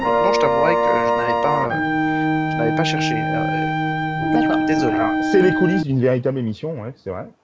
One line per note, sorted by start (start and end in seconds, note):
0.00 1.70 A#3
0.00 1.69 F4
0.00 1.69 D5
0.00 1.67 A#5
1.69 4.20 D#3
1.69 5.83 D#4
1.69 5.83 A#4
1.69 5.83 G5
4.21 5.83 D#4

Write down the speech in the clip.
Donc, non, je t'avouerai que je n'avais pas, euh, je n'avais pas cherché. Euh, pas du D'accord. tout, désolé. Alors, C'est les coulisses d'une véritable émission, ouais, c'est vrai.